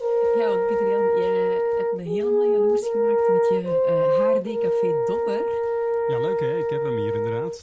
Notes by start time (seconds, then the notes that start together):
0.00 A#4
2.05 G#4
2.82 A#4
3.64 C5
4.45 A#4